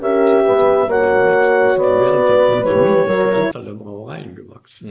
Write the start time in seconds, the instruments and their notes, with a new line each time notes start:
0.00 bassoon C#4, horn G4 A#4, clarinet E5
0.43 bassoon B3, horn B4
0.87 bassoon A#3, horn F#4 C#5, clarinet F#5
1.76 bassoon B3, clarinet D5
2.21 horn B4
2.64 bassoon E3, horn G4, clarinet C#5
3.06 bassoon F#3, horn F#4 A#4
3.32 horn E4